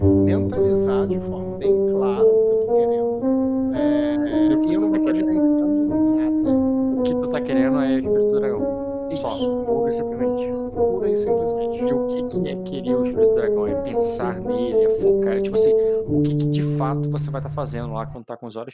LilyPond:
\new Staff \with { instrumentName = "tuba" } { \time 4/4 \tempo 4 = 112 g,4 g4 fis4 g4 | a4 ais4 c'4 d'4 | dis'2 d'4 dis'4 | c'4 b4 c'4 gis4 |
cis'4. b8 ais4 b4 | ais8 gis8 ais4 b4 fis4 | b8 a8 gis8 cis'8 ais8 fis8 b8 a8 | g4 a4 d2 | }